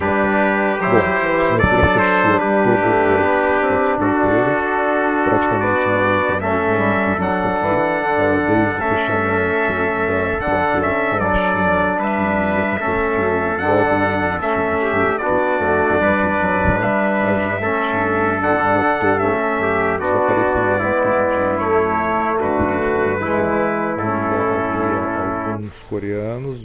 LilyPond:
<<
  \new Staff \with { instrumentName = "trumpet" } { \time 4/4 \tempo 4 = 75 b'4 c''4 d''8 c''8 b'4~ | b'4 a'2 d''4 | e''4 fis''2 e''4~ | e''4 fis''8 e''8 d''4 e''4~ |
e''4 fis''4 e''4 d''4~ | d''4 e''2 fis''4 | e''4 d''2 cis''4 | b'2 a'2 | }
  \new Staff \with { instrumentName = "trumpet" } { \time 4/4 g'2 a'4 g'4~ | g'4 fis'2. | a'1~ | a'2. b'4 |
a'2~ a'8 g'8 fis'4 | b'2 a'2~ | a'8 g'8 fis'4 e'2 | fis'4 e'2. | }
  \new Staff \with { instrumentName = "trombone" } { \time 4/4 d'4 e'4 d'2~ | d'1 | cis'4 d'2 cis'4~ | cis'4 d'8 cis'8 d'2 |
cis'4 d'4 cis'4 d'4~ | d'2 cis'4 d'4 | cis'4 d'4 b4 a4~ | a4 gis4 cis'2 | }
  \new Staff \with { instrumentName = "bassoon" } { \time 4/4 g4 fis8 e8 fis4 g8 a8 | b8 c'8 d'2 b4 | a8 g8 fis8 e8 d4 a4~ | a4 d4 fis4 g4 |
a4 d4 a4 b8 a8 | g8 fis8 g4 a4 d4 | a4 b4 gis4 a4 | d4 e4 a,2 | }
>>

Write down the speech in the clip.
mercado. Bom, Singapura fechou todas as, as fronteiras, praticamente não entra mais nenhum turista aqui. Uh, desde o fechamento da fronteira com a China, que aconteceu logo no início do surto uh, na província de Wuhan, a gente notou um desaparecimento de, de turistas na região. Ainda havia alguns coreanos,